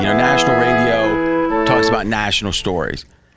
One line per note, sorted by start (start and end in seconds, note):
0.00 1.48 E3
0.00 0.98 B3
0.00 1.48 G#4
0.00 0.98 E5
0.99 1.97 E4
0.99 1.49 B4
1.49 1.97 A3
1.49 1.98 A4
1.49 1.97 C#5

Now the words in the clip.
You know, national radio talks about national stories.